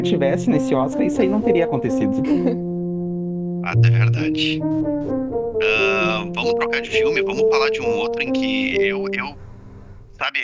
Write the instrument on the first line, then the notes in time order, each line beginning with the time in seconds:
tuba
0.00 F3
0.50 C4
0.91 D4
1.16 C4
1.42 A#3
1.87 C4
2.32 F3
3.72 A#2
4.16 D#3
4.60 D#4
4.83 D4
5.07 C4
5.31 A#3
5.52 A3
5.77 G3
6.00 F3
6.42 A#3
6.92 A3
7.14 G3
7.35 A3
7.82 A#3
8.26 C4
8.73 G3